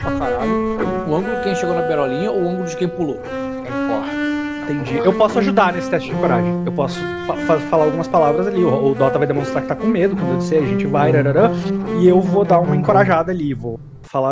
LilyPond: \new Staff \with { instrumentName = "double bass" } { \time 4/4 \tempo 4 = 147 cis'8 b8 a4 fis4 b4~ | b1 | c'4 cis'4 d'2 | ais8 a8 g4 c'4 f4~ |
f4 f'4 d'4 c'4 | ais4 a4 b4 c'4 | a8 g8 f4 g4 c4 | f8 g8 a8 g8 f8 e8 d8 c8 | }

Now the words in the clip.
pra caralho, o ângulo de quem chegou na berolinha ou o ângulo de quem pulou. Concordo. Então, Entendi. Eu posso ajudar nesse teste de coragem. Eu posso falar algumas palavras ali. O, o Dota vai demonstrar que tá com medo quando eu disser, a gente vai, rarará, e eu vou dar uma encorajada ali. Vou falar